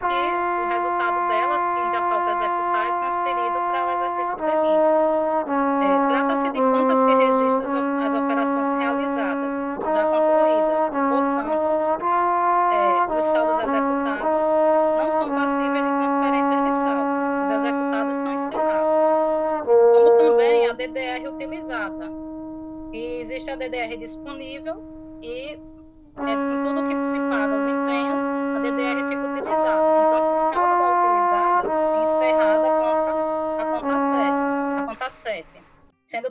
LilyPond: \new Staff \with { instrumentName = "trombone" } { \time 4/4 \tempo 4 = 55 f'1 | dis'4 cis'4 c'4 cis'4~ | cis'4 dis'4 cis'8 dis'8 f'4 | dis'8 cis'8 dis'4 cis'2~ |
cis'4 dis'4 ais4 dis'4~ | dis'1 | cis'2. dis'4 | f'4 dis'2 cis'4 | }